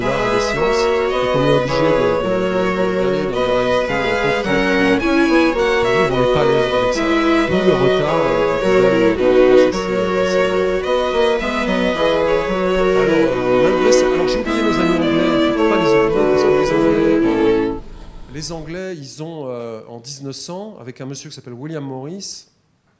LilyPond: <<
  \new Staff \with { instrumentName = "violin" } { \time 4/4 \tempo 4 = 108 e''2 dis''4 cis''4~ | cis''2 dis''4 f''4 | fis''4 gis''4 fis''8 e''8 dis''4~ | dis''8 e''4 dis''4 cis''4.~ |
cis''8 b'4 cis''2 dis''8~ | dis''8 e''8 dis''4 cis''4. b'8~ | b'2 e''4 d''4 | cis''4 b'2 a'4 | }
  \new Staff \with { instrumentName = "viola" } { \time 4/4 b'4 cis''4. b'4. | ais'2 b'2 | ais'4 cis''2 b'4~ | b'2.~ b'8 ais'8~ |
ais'8 fis'4 ais'2 b'8~ | b'2. ais'4 | fis'2 e'2~ | e'4 fis'4 e'2 | }
  \new Staff \with { instrumentName = "viola" } { \time 4/4 gis'4 fis'2 gis'4 | fis'2. gis'4 | cis'4 e'4 fis'2~ | fis'8 e'4 fis'4 gis'4 fis'8 |
e'8 dis'4 fis'2~ fis'8~ | fis'8 b4 gis'4 fis'4 e'8 | dis'2 b2 | a4. gis16 fis16 gis4 cis'4 | }
  \new Staff \with { instrumentName = "bassoon" } { \time 4/4 gis4 ais4 b4 e4 | fis2 b4 gis4 | fis4 cis'8 b8 ais4 b8 ais8 | b8 gis4 fis4 e4 fis8~ |
fis8 b,4 fis2 b8 | ais8 gis8 fis8 e4 fis4. | b,2 gis2 | a4 d4 e4 a,4 | }
>>